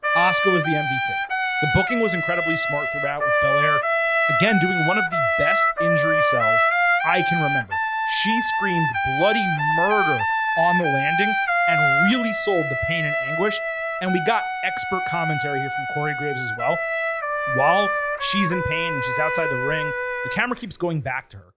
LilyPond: \new Staff \with { instrumentName = "trumpet" } { \time 4/4 \tempo 4 = 94 d''4 g''4 fis''4 e''4~ | e''4 d''4 e''4 fis''4 | e''4 d''4 e''8 f''8 g''4 | a''2 g''4 a''8 g''8 |
a''4 g''4 f''4 e''4~ | e''2 fis''2~ | fis''2 e''4 d''4~ | d''8 cis''8 b'2. | }